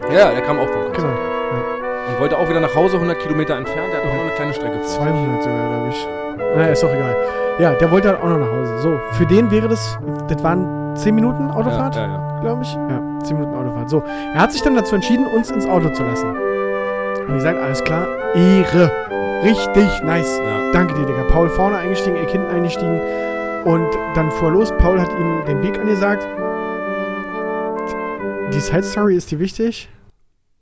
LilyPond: <<
  \new Staff \with { instrumentName = "trumpet" } { \time 4/4 \tempo 4 = 66 b'4 cis''4 d''2 | e''4 fis''2 e''4 | d''4 cis''2 fis''4~ | fis''2.~ fis''8 g''8 |
a''4 e''4 d''4 e''4 | fis''4 g''8 f''8 e''4 d''4~ | d''4 e''4 c''4 d''8 c''8 | b'4 d''4. c''8 b'4 | }
  \new Staff \with { instrumentName = "horn" } { \time 4/4 fis'8 gis'8 ais'4 b'2 | a'2. b'4~ | b'4 a'2.~ | a'1~ |
a'4 g'8 a'8 b'4 c''4~ | c''4 b'4 g'4 a'4 | g'8 f'8 e'2 d'4~ | d'1 | }
  \new Staff \with { instrumentName = "trombone" } { \time 4/4 d'4 e'4 fis'4 g'4 | e'4 d'2 b4~ | b4 e'2 d'4~ | d'1 |
c'8 d'8 e'8 f'8 g'2 | a'4 d'4 c'2 | b2 a2 | g4 a8 g8 a4 g4 | }
  \new Staff \with { instrumentName = "tuba" } { \time 4/4 b1 | cis'4 d'2 gis4~ | gis4 a4 a,4 d4~ | d2 d'2 |
a8 b8 c'4 g4 c'8 b8 | a4 g4 c'4 fis4 | g4 gis4 a4 fis4 | g4 fis2 g4 | }
>>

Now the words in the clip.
Ja, der kam auch vom Konzert, Genau. ja. Ja. Und wollte auch wieder nach Hause, 100 Kilometer entfernt. Der hat auch noch eine kleine Strecke vor. sich. 200 sogar, glaube ich. Ähm, Naja, ist doch egal. Ja, der wollte halt auch noch nach Hause. So, für den wäre das, das waren 10 Minuten Autofahrt, Ja, ja, ja. glaube ich. Ja, 10 Minuten Autofahrt. So, er hat sich dann dazu entschieden, uns ins Auto zu lassen. Und wie gesagt, alles klar, Ehre. Richtig nice. Danke dir, Digga. Paul vorne eingestiegen, er hinten eingestiegen. Und dann fuhr er los. Paul hat ihm den Weg angesagt. Die Side Story ist dir wichtig?